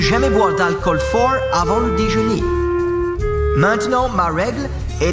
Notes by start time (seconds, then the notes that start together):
0.00 G4
0.80 C5
1.62 A4
2.37 F4
3.18 G#4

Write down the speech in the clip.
jamais boire d'alcool fort avant le déjeuner. Maintenant, ma règle est